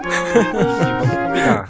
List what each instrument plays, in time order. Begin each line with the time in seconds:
0.00 bassoon F3, clarinet F4, oboe C#5, flute G#5
0.27 clarinet D#4, oboe C5
0.51 bassoon A#3, clarinet C#4, oboe A#4, flute F#5
0.77 bassoon C4, clarinet D#4
1.03 bassoon C#4, clarinet F4, oboe G#4, flute F5
1.28 clarinet G4, oboe A#4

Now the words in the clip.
E, e, vamos combinar.